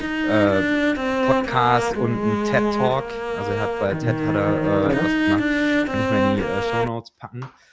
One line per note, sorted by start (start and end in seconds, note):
0.00 0.49 D#4
0.50 0.96 D4
0.96 1.44 C4
1.44 1.94 A#3
1.94 2.91 G#3
2.91 3.89 A#3
3.92 4.90 D#3
4.93 5.38 D#4
5.38 5.86 D4
5.86 6.35 C4
6.40 6.88 A#3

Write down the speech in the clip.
äh, Podcast und 'n TED Talk. Also, er hat bei TED Mhm. hat er, Ah äh, ja? was gemacht. Kann ich mal in die, äh, Shownotes packen.